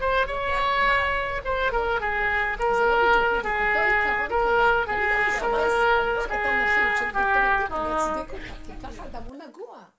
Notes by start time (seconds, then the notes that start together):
0.00 C5
0.26 C#5
1.44 C5
1.71 A#4
2.00 G#4
2.59 A#4
3.43 G#4
4.29 A#4
4.86 G#4
5.42 A#4
6.29 G#4
7.13 G4
7.69 D#4